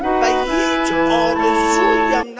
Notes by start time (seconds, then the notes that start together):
0.00 D#4 F#4 B4 F#5
0.46 E4 G#5
0.90 E3
1.34 A3 C#5 A5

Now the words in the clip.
و هیچ آرزویی هم